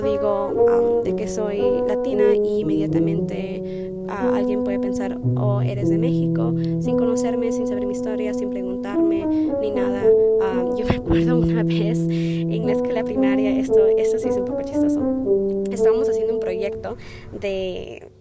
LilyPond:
\new Staff \with { instrumentName = "tuba" } { \time 4/4 \tempo 4 = 114 cis'4 ais4 fis4 b4 | gis4 dis8 e8 fis2 | b2 b,4 e4~ | e4 b2.~ |
b4 e'8 dis'8 cis'8 b8 a4 | b4 e2. | b4 c'4 a4 b8 cis'8 | d'8 c'8 g4 a2 | }